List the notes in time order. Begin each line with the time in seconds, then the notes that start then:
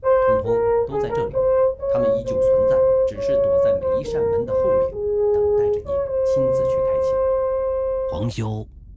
0.02 C5
0.44 A#4
0.91 G#4
1.09 A#4
1.33 C5
1.79 C#5
2.24 C5
3.14 C#5
3.80 C5
4.04 A#4
4.46 C5
4.92 G#4
5.85 C#5
6.07 C5